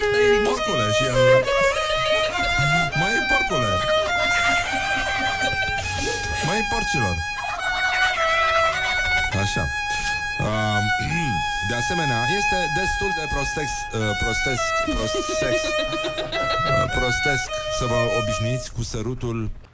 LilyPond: \new Staff \with { instrumentName = "violin" } { \time 4/4 \tempo 4 = 103 gis'4 dis''4 c''8 cis''8 dis''4 | f''4 g''4 dis''4 f''4 | g''2 gis''2~ | gis''4 fis''4 e''4 fis''4 |
gis''2 fis''4 gis''4~ | gis''1 | fis''4 e''8 dis''2~ dis''8 | e''4 fis''4 dis''2 | }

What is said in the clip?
Stai liniștit. Porcule și el Măi porcule Măi porcilor Așa Uh, de asemenea, este destul de prostex, uh, prostesc, prostex, uh, prostesc să vă obișnuiți cu sărutul